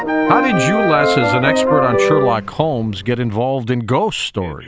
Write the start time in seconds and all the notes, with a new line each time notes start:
0.00 D#4 A#4
0.07 G5
0.25 D4 F4
0.49 C4 G4 D#5
0.74 A#3
0.97 A3 C4 F5
1.19 B3 D4 D5
1.42 C4 D#4 C5 D#5
1.65 F4 D5
1.87 G3 G4 B4